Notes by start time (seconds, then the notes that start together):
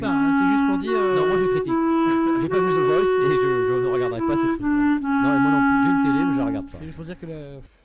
0.00 C#4
0.83 F#4
1.64 E4
2.47 F#4
4.15 E4
4.58 D4
5.00 C#4